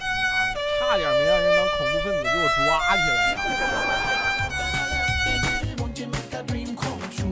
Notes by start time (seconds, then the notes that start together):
0.00 F#5
0.55 D5
2.24 E5
2.79 F5
3.36 G5
4.49 F#5